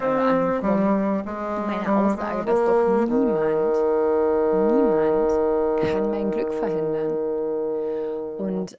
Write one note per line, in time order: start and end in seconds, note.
0.00 0.61 C4
0.61 1.23 G3
1.25 1.85 G#3
1.85 2.16 G3
2.16 2.45 G#3
2.45 3.07 A#3
3.08 8.65 D#3